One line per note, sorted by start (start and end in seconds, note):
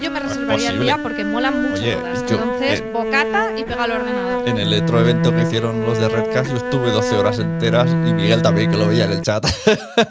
0.00 0.92 C#4
0.93 1.83 D4
1.83 2.74 B3
2.74 3.66 A3
3.70 4.61 B3
4.61 5.52 E3
5.52 6.44 A3
6.47 7.38 B3
7.38 9.22 E3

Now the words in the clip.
yo me reservaría el día porque molan mucho todas. Entonces, bocata y pega al ordenador. En el otro evento que hicieron los de Redcast, yo estuve 12 horas enteras y Miguel también, que lo veía en el chat.